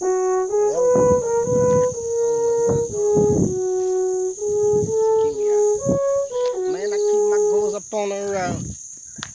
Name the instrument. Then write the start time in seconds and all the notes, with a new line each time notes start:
horn
0.01 F#4
0.49 G#4
0.74 B4
1.21 A#4
1.44 B4
1.93 A#4
2.90 G#4
3.37 F#4
4.37 G#4
4.85 A4
5.32 G#4
5.78 C#5
6.29 B4
6.53 F#4
6.77 G#4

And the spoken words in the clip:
whatever's going on, bro. I don't know what's going on. Just me out of it. Man, I keep my goals up on the road.